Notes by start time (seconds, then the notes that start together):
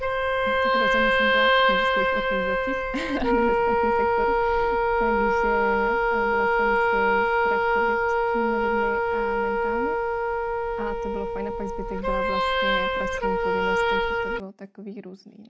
0.00 C5
3.23 A#4
12.03 C5
13.21 A#4